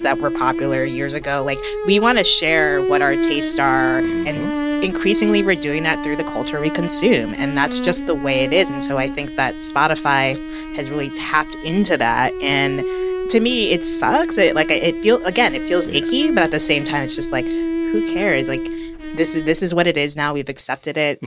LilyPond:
\new Staff \with { instrumentName = "viola" } { \time 4/4 \tempo 4 = 98 e'2 gis'2 | fis'4 e'8 dis'16 e'4~ e'16 d'4 | e'4 d'2. | cis'8 b8 cis'2 dis'4~ |
dis'1 | fis'2 e'2~ | e'4 dis'4 e'4 dis'4 | e'2. dis'4 | }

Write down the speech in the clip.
that were popular years ago like we want to share what our tastes are and mm-hmm. increasingly we're doing that through the culture we consume and that's just the way it is and so i think that spotify has really tapped into that and to me it sucks. It like it feels again it feels Yeah. icky but at the same time it's just like who cares? Like this is this is what it is now. We've accepted it.